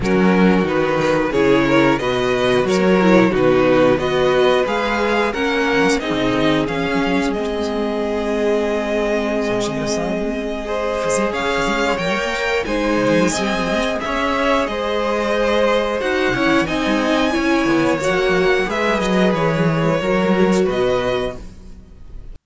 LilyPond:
<<
  \new Staff \with { instrumentName = "violin" } { \time 4/4 \tempo 4 = 90 ais'4 b'4 cis''4 dis''4 | cis''4 b'4 dis''4 f''4 | fis''4 dis''4 f''4 dis''4~ | dis''1~ |
dis''4 f''4 g''4 gis''4~ | gis''4 e''4 dis''2 | fis''4 gis''2 fis''4 | e''8 dis''8 cis''2 dis''4 | }
  \new Staff \with { instrumentName = "violin" } { \time 4/4 fis'2 gis'8 ais'8 b'4 | ais'4 fis'4 b'2 | ais'4 gis'2.~ | gis'1 |
c''4 cis''2 c''4 | dis''4 cis''4 c''2~ | c''8 cis''8 dis''4 cis''2 | b'2 ais'4 b'4 | }
  \new Staff \with { instrumentName = "viola" } { \time 4/4 cis'4 dis'4 e'4 fis'4~ | fis'8 e'8 dis'4 fis'4 gis'4 | cis'4 dis'4 cis'4 c'4~ | c'1 |
gis'2 ais'4 dis'4 | gis'1 | fis'8 e'8 dis'4 e'4 fis'4 | gis'2 fis'2 | }
  \new Staff \with { instrumentName = "cello" } { \time 4/4 fis4 dis4 cis4 b,4 | fis4 b,4 b4 gis4 | ais4 c'4 cis'4 gis4~ | gis1~ |
gis4 cis'4 ais4 gis4 | c'4 cis'4 gis2 | dis'8 cis'8 c'4 cis'8 b8 ais4 | gis8 fis8 e4 fis4 b,4 | }
>>